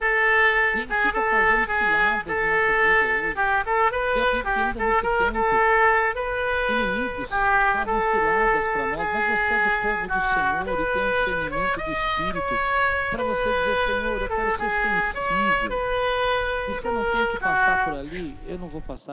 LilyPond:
\new Staff \with { instrumentName = "oboe" } { \time 4/4 \tempo 4 = 107 a'4. gis'8 a'4 gis'4 | a'2 g'8 a'8 b'4 | g'8 a'8 ais'8 a'4. b'4~ | b'4 g'4 a'2 |
gis'2 fis'4 b'4~ | b'8 cis''8 dis''4 cis''4. b'8~ | b'4. a'8 gis'4 cis''4 | b'2 ais'4 fis'4 | }